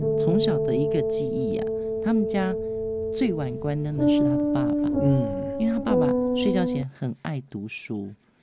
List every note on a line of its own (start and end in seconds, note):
0.00 3.98 A3
3.98 4.91 D4
4.93 5.87 C#4
5.88 6.81 B3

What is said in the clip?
从小的一个记忆呀、啊，他们家最晚关灯的是他的爸爸。嗯，因为他爸爸睡觉前很爱读书，